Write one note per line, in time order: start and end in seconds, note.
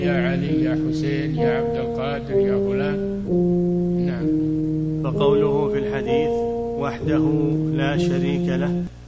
0.00 0.45 F3
0.45 1.37 D#3
1.37 2.29 A#3
2.29 3.23 G3
3.28 4.18 F3
4.18 5.11 D#3
5.13 6.06 G#3
6.06 6.99 A#3
7.02 7.93 D#3
7.93 8.87 F3